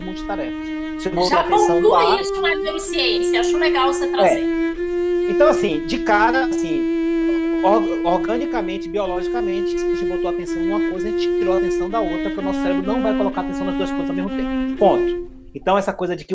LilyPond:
\new Staff \with { instrumentName = "viola" } { \time 4/4 \tempo 4 = 126 dis'2. f'4 | g'2 f'2~ | f'4 e'4 f'2 | e'1~ |
e'2. f'4~ | f'2 e'4 f'4~ | f'4 dis'4 cis'4 c'4 | cis'2 c'4 f'4 | }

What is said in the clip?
multitarefas. Se Já pontua isso na neurociência, acho legal você trazer. É. Então, assim, de cara, assim, organicamente, biologicamente, se a gente botou atenção numa coisa, a gente tirou a atenção da outra, porque o nosso cérebro não vai colocar atenção nas duas coisas ao mesmo tempo. Ponto. Então, essa coisa de que